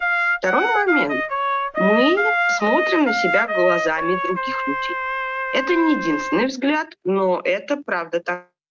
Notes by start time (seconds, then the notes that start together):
0.00 F5
0.45 F#5
0.86 F5
1.08 D#5
1.29 C#5
1.74 D#5
2.16 F5
2.60 D#5
3.05 F5
3.47 D#5
3.95 C#5
4.35 C5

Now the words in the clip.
Второй момент. Мы смотрим на себя глазами других людей. Это не единственный взгляд, но это правда так